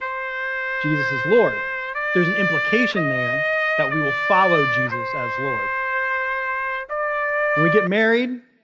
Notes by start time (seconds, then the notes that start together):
0.00 C5
1.94 D5
2.95 D#5
3.89 D5
4.90 C5
6.89 D5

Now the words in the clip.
Jesus is Lord. There's an implication there that we will follow Jesus as Lord. When we get married